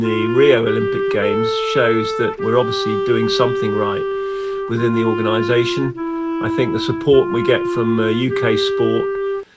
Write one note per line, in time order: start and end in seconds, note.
0.00 0.59 F4
0.62 1.18 G4
1.18 2.36 A4
2.37 4.73 G4
4.75 5.93 F4
5.94 7.09 E4
7.09 8.27 F4
8.27 9.43 G4